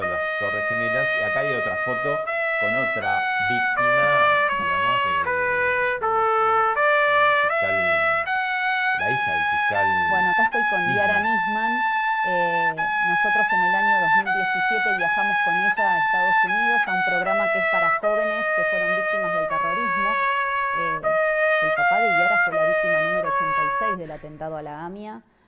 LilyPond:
\new Staff \with { instrumentName = "trumpet" } { \time 4/4 \tempo 4 = 80 dis''2. e''4 | fis''4 d''4 cis''4 b'4 | a'4 d''4 e''4 fis''4 | gis''4 a''4 gis''4 a''4~ |
a''4 gis''4 a''4 fis''4 | gis''4 a''4 gis''8 fis''8 e''4 | dis''2 cis''2 | dis''4 f''4 dis''4 cis''4 | }